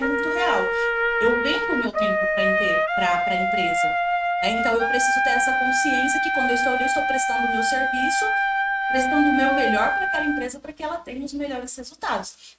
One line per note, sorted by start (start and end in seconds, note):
0.00 1.91 A#4
1.94 2.87 D#5
2.87 4.77 F5
4.78 10.47 G5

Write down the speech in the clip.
muito real. Eu vendo o meu tempo para a empresa. né? Então eu preciso ter essa consciência que quando eu estou ali, eu estou prestando o meu serviço, prestando o meu melhor para aquela empresa para que ela tenha os melhores resultados.